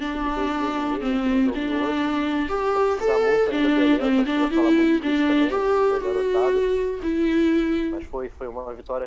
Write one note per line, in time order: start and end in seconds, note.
0.00 1.00 D4
1.00 1.50 C4
1.55 2.49 D4
2.49 2.99 G4
3.00 3.50 A4
3.51 3.99 D4
3.99 4.24 C4
4.25 4.50 D4
4.50 5.00 E4
5.02 5.50 D4
5.50 6.00 G4
6.00 7.00 F#4
7.02 8.03 E4